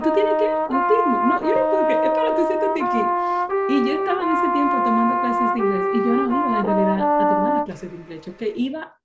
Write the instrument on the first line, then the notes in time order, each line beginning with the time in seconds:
trombone
0.00 D#4
0.71 F4
1.41 D#4
2.79 F4
3.49 G4
4.20 F4
5.58 G4
6.29 F4
6.66 D#4
6.98 D4